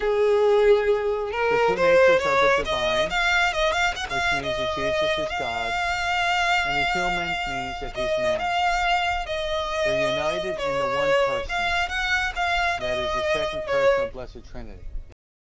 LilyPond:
\new Staff \with { instrumentName = "violin" } { \time 4/4 \tempo 4 = 136 gis'2. ais'4 | c''4 cis''4 dis''4 f''4 | dis''8 f''8 fis''16 f''8. dis''2 | f''1~ |
f''2 dis''4 f''4~ | f''4 dis''2. | cis''2 f''4 fis''4 | f''4 dis''2 cis''4 | }